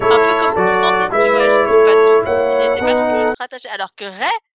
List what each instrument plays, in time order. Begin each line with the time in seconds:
0.00 tuba A3, trombone E4, horn A4, trumpet C#5
0.55 tuba F#3, trombone F#4, trumpet D5
1.10 tuba G#3, trombone E4, horn B4, trumpet E5
1.39 trumpet D5
1.66 tuba A3, horn A4, trumpet C#5
2.23 tuba A#3, horn C#5, trumpet F#5
2.80 tuba B3, trombone D#4, horn B4
3.09 horn A4